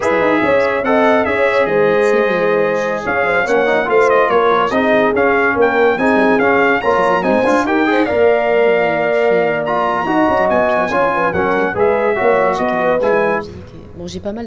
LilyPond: <<
  \new Staff \with { instrumentName = "trumpet" } { \time 4/4 \tempo 4 = 143 e''2 fis''4 e''4 | dis''2.~ dis''16 f''8.~ | f''16 fis''4 f''8 dis''8 cis''4 dis''8.~ | dis''16 f''4 g''4 gis''4 f''8.~ |
f''16 ais''4 gis''4 g''4 f''8.~ | f''2. ais''4~ | ais''4 gis''2 fis''4 | e''2 dis''4 gis''4 | }
  \new Staff \with { instrumentName = "horn" } { \time 4/4 b'4 cis''4 dis''4 cis''4 | c''2.~ c''16 cis''8 c''16~ | c''16 cis''4 c''4 ais'4 gis'8.~ | gis'4~ gis'16 ais'4 gis'4.~ gis'16~ |
gis'16 cis''4 c''4 ais'8 c''8 d''8.~ | d''1 | dis''2 cis''8 b'8 ais'4 | b'4 cis''4 b'2 | }
  \new Staff \with { instrumentName = "trombone" } { \time 4/4 gis'2 a'4 gis'4~ | gis'1~ | gis'16 cis'8 dis'8 f'2 dis'8.~ | dis'16 cis'2 dis'4 cis'8.~ |
cis'16 f'4 dis'8 f'8 g'8 gis'8 ais'8.~ | ais'2. f'4 | fis'2 f'4 cis'4 | gis'4 fis'2 e'4 | }
  \new Staff \with { instrumentName = "tuba" } { \time 4/4 e'8 dis'8 cis'4 c'4 cis'4 | gis2.~ gis16 cis'8.~ | cis'16 ais4 a4 ais4 c'8.~ | c'16 cis'4 ais4 c'4 cis'8.~ |
cis'16 ais4 c'8 d'8 dis'4 ais8.~ | ais1 | dis'8 cis'8 b4 cis'4 fis4 | gis4 ais4 b4 gis4 | }
>>